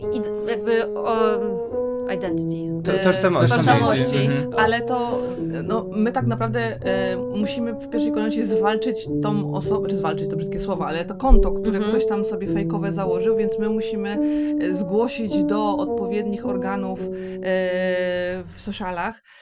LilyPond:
\new Staff \with { instrumentName = "tuba" } { \time 4/4 \tempo 4 = 106 gis2 ais4 b4 | e4 fis4 b,4 b4 | ais4 b8 e8 fis4 b,4 | b4 cis'4 d'4 a4 |
d4 g2 fis4 | g4 a4 e4 a4~ | a4 d'4 cis'4 d'4 | ais4 b4 fis2 | }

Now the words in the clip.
jakby o, identity. To, e, tożsamości. tożsamości. Mhm. Ale to no, my tak naprawdę e, musimy w pierwszej kolejności zwalczyć tą osobę, czy zwalczyć to brzydkie słowa, ale to konto, które mhm. ktoś tam sobie fejkowe założył, więc my musimy e, zgłosić do odpowiednich organów e, w socialach,